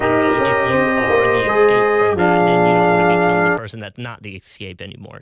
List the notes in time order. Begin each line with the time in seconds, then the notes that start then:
0.00 D#4 G4 A#4 D#5
0.39 C#4
0.68 C4 C5
1.08 A#3
1.45 G#3 G#4
2.15 F3 D4 G#4 F5